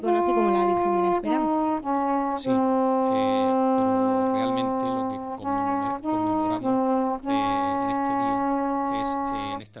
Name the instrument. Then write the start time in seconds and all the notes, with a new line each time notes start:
saxophone
0.00 F4
1.21 D#4
1.80 C#4
2.40 C4
5.38 C#4
6.00 D#4
6.59 C4
7.19 C#4